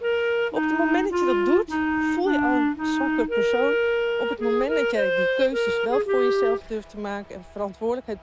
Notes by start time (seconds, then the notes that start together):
0.00 A#4
0.52 D#4
1.09 F4
1.68 D#4
2.22 D4
2.75 D#4
3.28 A#4
4.38 G#4
4.67 A#4
4.94 C5
5.51 A#4
5.89 G#4
6.05 G4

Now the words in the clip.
Op het moment dat je dat doet, voel je al een zwakker persoon. Op het moment dat jij die keuzes wel voor jezelf durft te maken en verantwoordelijkheid